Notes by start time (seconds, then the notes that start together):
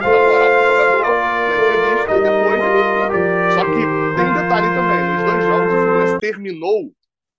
0.00 A3 F4 C5 F5
1.03 A#3 A#4 D5
1.56 A3
2.06 G3 D#4 D#5
2.59 F4
3.08 F3 G4 D5
3.61 D#3 C5
4.16 F3 F4
5.15 A4
5.69 C4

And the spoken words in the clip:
Ele dá moral pro jogador na entrevista e depois ele. Né? Só que tem um detalhe também: nos dois jogos, o Fluminense terminou